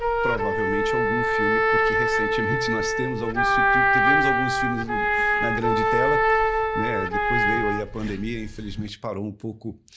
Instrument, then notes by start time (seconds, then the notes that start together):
oboe
0.00 A#4
0.38 A4
3.34 G4
4.87 G#4
5.61 A4
7.10 G#4